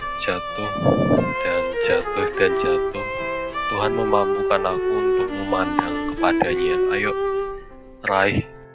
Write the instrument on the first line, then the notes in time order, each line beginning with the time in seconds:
viola
0.00 D5
1.19 C5
1.72 A#4
2.03 G#4
2.33 G4
2.94 C5
3.53 D5
3.80 G4
4.69 F#4
5.28 D4
6.17 E4
6.45 F#4
7.02 G4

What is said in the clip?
jatuh dan jatuh dan jatuh Tuhan memampukan aku untuk memandang kepadanya. Ayo raih